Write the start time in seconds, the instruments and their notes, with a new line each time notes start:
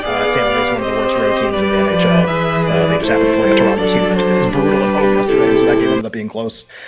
0.00 cello B3, viola G#4, violin D5 F5
0.40 viola G4
0.77 cello C4, violin C5 D#5
1.51 cello G3, violin B4 D5
1.91 cello F3
2.26 cello E3, viola G#4, violin E5
2.65 violin D5
3.00 cello A3, viola E4, violin A4 C5
3.43 cello G3
3.75 cello F#3, viola D4, violin D5
4.13 violin C5
4.52 cello G3, violin G4 B4
5.26 cello C3, viola E4, violin A4
5.83 violin C5